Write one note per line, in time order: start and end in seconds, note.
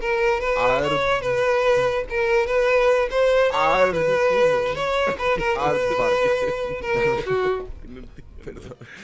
0.00 0.40 A#4
0.40 0.81 B4
0.83 1.21 C#5
1.21 2.04 B4
2.09 2.46 A#4
2.46 3.08 B4
3.10 3.52 C5
3.52 3.92 C#5
3.92 4.75 B4
4.75 5.16 C#5
5.18 5.38 B4
5.38 5.57 A#4
5.57 6.81 B4
6.81 7.22 A#4
7.25 7.67 F#4